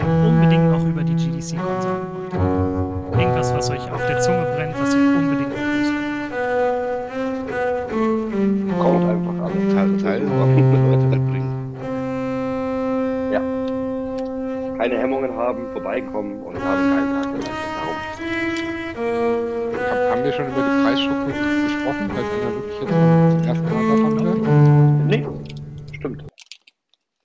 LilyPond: \new Staff \with { instrumentName = "double bass" } { \time 4/4 \tempo 4 = 76 e2 fis4 fis,4 | b,4 b4 cis'4 d'4 | b4 c'8 b8 a8 g8 f4 | g4 c2 c'4~ |
c'1~ | c'4 cis'4 dis'4 e'4 | ais4 b4 cis'4 d'4 | gis4 e4 a4 d4 | }